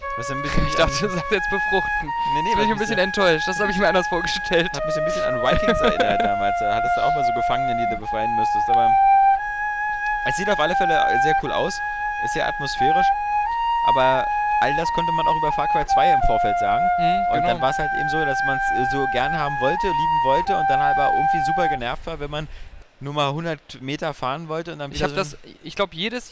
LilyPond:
\new Staff \with { instrumentName = "flute" } { \time 4/4 \tempo 4 = 88 cis''2 gis''4 ais''4 | gis''2. dis''4~ | dis''8. f''2. gis''16~ | gis''8. g''4 gis''2 g''16~ |
g''8. gis''2 g''8 gis''8 ais''16~ | ais''8. gis''4 ais''4 gis''8 g''8 f''16~ | f''4.~ f''16 g''2~ g''16~ | g''8 gis''8 ais''4 g''2 | }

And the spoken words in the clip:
Was ein bisschen ich dachte, du sagst jetzt befruchten. Nee, nee, Jetzt bin ich ein bisschen enttäuscht. Das habe ich mir anders vorgestellt. Hat mich ein bisschen an Vikings erinnert damals. Da hattest du auch mal so Gefangenen, die du befreien müsstest. Aber es sieht auf alle Fälle sehr cool aus. Ist sehr atmosphärisch. Aber all das konnte man auch über Far Cry 2 im Vorfeld sagen. Mhm, und genau. dann war es halt eben so, dass man es so gern haben wollte, lieben wollte und dann halt aber irgendwie super genervt war, wenn man nur mal 100 Meter fahren wollte und dann Ich habe so das, ich glaube, jedes